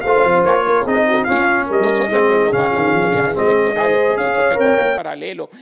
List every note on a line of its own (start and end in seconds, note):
0.00 0.24 A3
0.00 0.64 C5
0.00 0.41 F5
0.06 0.86 F4
0.24 0.45 F3
0.44 0.85 A#3
0.44 0.86 C#5
0.64 0.84 A#4
0.84 1.26 C4
0.84 1.27 D#4
0.84 1.04 G#4
0.84 1.24 D#5
1.07 1.25 F#4
1.24 1.69 C#4
1.24 2.11 C#4
1.24 1.66 F4
1.24 1.65 F5
1.66 2.09 G3
1.66 2.07 A#4
1.66 2.52 D#5
2.09 2.50 G#3
2.09 2.51 C4
2.09 3.75 G#4
2.51 2.72 C#3
2.51 3.33 C#4
2.51 3.35 F5
2.76 2.93 D#3
2.93 3.13 F3
3.14 3.34 C#3
3.33 4.17 G#3
3.33 3.74 C4
3.33 4.17 D#5
3.74 4.54 G#4
3.74 4.18 C5
4.17 4.58 C#4
4.17 4.98 C#5
4.17 4.58 F5
4.54 4.77 C4
4.54 4.96 A#4
4.54 4.98 G5
4.77 4.98 A#3